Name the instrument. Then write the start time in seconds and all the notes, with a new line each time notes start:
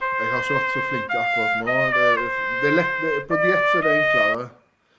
trumpet
0.00 C5
1.08 F5
1.65 D#5
1.92 D5
2.16 C5
3.30 D5
3.82 D#5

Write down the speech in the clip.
jeg har ikke vært så flink akkurat nå. Det, det er lett, det, på diett er det enklere.